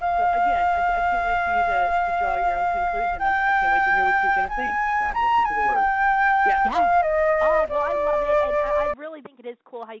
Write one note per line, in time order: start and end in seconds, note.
0.00 3.19 F5
3.19 4.46 G5
4.48 5.12 G#5
5.14 5.44 A#5
5.44 5.75 G#5
5.75 6.71 G5
6.73 7.02 F5
7.02 7.66 D#5
7.69 8.94 D5